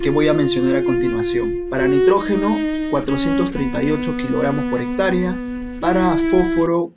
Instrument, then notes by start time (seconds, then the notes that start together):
viola
0.00 F4
1.75 F#4
2.17 D#4
3.08 C#4
3.53 B3
5.82 E4